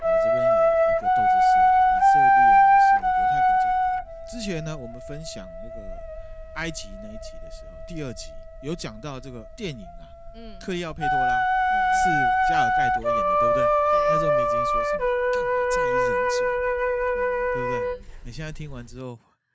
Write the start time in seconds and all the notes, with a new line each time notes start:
0.00 E5
1.01 F#5
1.99 G5
3.00 F#5
4.00 E5
10.99 F#5
13.03 D5
14.99 B4